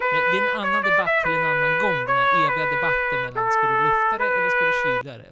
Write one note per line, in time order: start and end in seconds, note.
0.00 0.61 B4
0.62 0.82 C#5
0.82 1.03 D5
1.05 1.24 E5
1.24 2.06 B4
2.06 2.48 C#5
2.48 3.31 B4
3.35 4.18 A4
4.18 5.01 B4